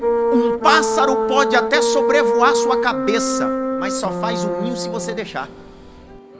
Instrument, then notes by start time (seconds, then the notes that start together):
bassoon
0.00 A#3
0.59 A3
1.70 A#3
2.88 C4
4.03 F3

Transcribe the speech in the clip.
um pássaro pode até sobrevoar sua cabeça, mas só faz um ninho se você deixar.